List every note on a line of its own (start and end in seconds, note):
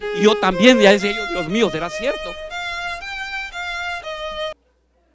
0.00 0.51 G#4
0.51 0.98 C5
0.98 1.49 F5
1.49 2.50 D#5
2.50 3.00 F5
3.00 3.51 G5
3.52 4.02 F5
4.03 4.53 D#5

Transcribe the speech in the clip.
Y yo también, ya decía yo, Dios mío, ¿será cierto?